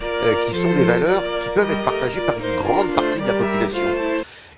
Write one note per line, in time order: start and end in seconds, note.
0.00 0.52 A#3
0.00 1.60 F4
0.00 0.53 A#4
0.00 0.51 D5
0.51 1.05 F3
0.51 1.06 A4
0.51 1.04 C5
1.05 1.58 A#3
1.05 2.63 A#4
1.05 1.59 D5
1.58 1.84 G3
1.58 2.13 G4
1.58 2.13 D#5
1.86 2.12 A3
2.13 2.92 A#3
2.13 2.37 F4
2.13 2.40 D5
2.37 2.64 D#4
2.37 2.64 C5
2.63 3.19 D4
2.63 3.16 F4
2.63 2.90 A#4
2.92 3.16 A3
2.92 3.19 C5
3.16 3.70 G3
3.16 3.72 G4
3.16 3.70 A#4
3.16 3.41 D5
3.41 3.68 E5
3.71 4.23 A3
3.71 3.99 F4
3.71 4.23 C5
3.71 3.95 F5
3.95 4.23 E4
3.95 4.22 A5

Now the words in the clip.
euh, qui sont des valeurs qui peuvent être partagées par une grande partie de la population.